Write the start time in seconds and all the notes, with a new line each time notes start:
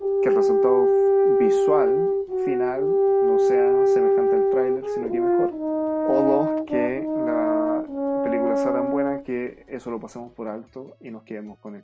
0.00 G4
2.28 F#4
2.74 G4
4.81 G#4
5.09 F4
5.51 D#4
6.69 D4
6.94 D#4
7.86 C#4